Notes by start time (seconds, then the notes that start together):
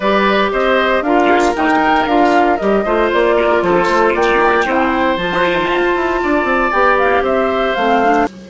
0.00 G3 G4 B4 D5
0.52 C4 C5 D#5
1.01 D4 F4 A#4 F5
1.55 D#4 G5
2.06 D4 F4 F5
2.57 G3 G4 D#5
2.84 A3 F4 C5
3.12 A#3 D5
3.36 A#4
3.62 F3 A4 C5
3.87 A3
4.13 A#3 D5 G5
4.65 C4 E4 C5
5.17 F3 F4 A5
5.70 F4
5.95 E4
6.22 D4 D5
6.44 C4
6.71 B3 G4 G5
6.98 F5
7.21 C4 C5 E5
7.75 A3 C4 F5
8.04 D4